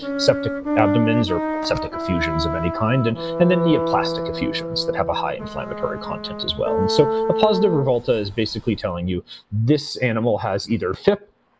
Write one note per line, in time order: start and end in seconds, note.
0.00 0.63 C#4
0.63 1.26 D4
1.26 1.89 D#4
1.91 3.13 E4
3.13 5.35 E3
5.38 6.63 G#3
6.63 7.89 A3